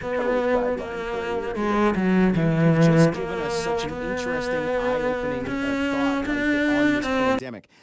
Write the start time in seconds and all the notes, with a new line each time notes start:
0.02 B3
0.78 A#3
1.55 G#3
1.95 F#3
2.35 E3
3.13 A#3
3.89 B3
5.46 C#4
6.26 D4
7.02 C4